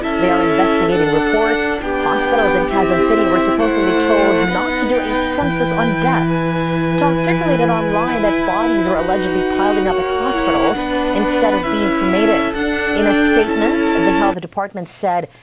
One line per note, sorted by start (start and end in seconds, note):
0.00 0.90 C#4
0.00 0.90 E4
0.00 1.82 A4
0.00 0.90 E5
0.90 1.79 D4
0.90 2.71 D4
0.90 1.80 F#5
1.81 2.69 B3
1.81 3.58 G4
1.81 2.69 G5
2.69 3.59 C4
2.69 4.49 E4
2.69 3.59 E5
3.58 4.47 A3
3.58 4.48 C5
3.58 4.93 F#5
4.47 5.37 B3
4.47 5.38 D#4
4.47 9.85 B4
4.93 6.27 G5
5.40 8.07 E3
5.40 8.97 E4
6.28 8.96 G#5
8.07 8.96 E4
8.96 9.86 D#4
8.96 10.32 F#4
8.96 11.63 F#5
9.85 10.75 A#3
9.85 10.75 C#5
10.33 10.73 E4
10.73 11.63 B3
10.73 11.63 D4
10.73 12.10 B4
11.63 12.53 C#4
11.63 12.54 E4
11.63 12.52 E5
12.13 14.34 A4
12.54 13.43 D4
12.54 13.45 D4
12.54 12.99 F#5
13.01 13.46 G5
13.44 14.34 C#4
13.44 14.34 E4
13.44 14.34 A5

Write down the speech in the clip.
they are investigating reports. Hospitals in Quezon City were supposedly told not to do a census on deaths. Talk circulated online that bodies were allegedly piling up at hospitals instead of being cremated. In a statement, the health department said